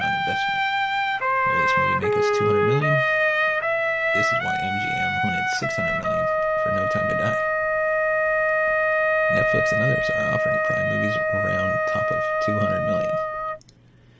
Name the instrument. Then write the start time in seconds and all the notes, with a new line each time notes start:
trumpet
0.00 G5
1.20 C5
2.02 G#4
2.80 D#5
3.61 E5
4.40 F#5
5.61 E5
6.03 D#5